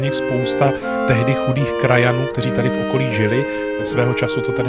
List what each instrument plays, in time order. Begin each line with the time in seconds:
0.00 double bass C4, clarinet D#4 C5, horn G4
0.39 double bass A#3, clarinet D4
0.79 double bass A3, clarinet C4 F5, horn C5
1.16 clarinet D#5
1.55 double bass A#3, clarinet F4 D5, horn A#4
1.95 double bass G#3
2.35 double bass G3, clarinet D#4 D#5
3.11 double bass G#3, clarinet C5
3.51 horn G#4
3.90 double bass D#3, clarinet A#4
4.30 horn G4
4.48 clarinet C#4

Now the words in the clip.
nich spousta tehdy chudých krajanů, kteří tady v okolí žili. Svého času to tady